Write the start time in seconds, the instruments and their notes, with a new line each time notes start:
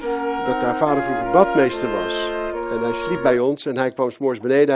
0.00 bassoon A#3, clarinet C#4, oboe A#4, flute F#5
0.42 bassoon C4, clarinet D#4
0.83 bassoon C#4, clarinet F4, oboe G#4, flute F5
1.24 oboe A#4
1.68 bassoon A3, oboe C5, flute D#5
2.51 bassoon A#3, oboe A#4, flute C#5